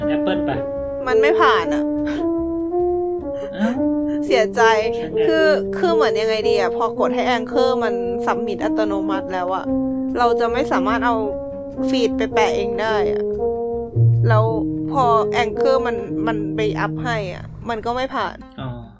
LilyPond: \new Staff \with { instrumentName = "tuba" } { \time 4/4 \tempo 4 = 112 d'4 cis'4 a4 d'4 | e'4 f'4 cis'4 d'4 | g8 a8 ais8 a8 g4 a4 | ais4 b4 ais2 |
dis'4 cis'4 c'4 ais4 | c'4 cis'4 c'4 ais4 | gis4 ais4 ais,4 dis4 | gis4 ais4 dis2 | }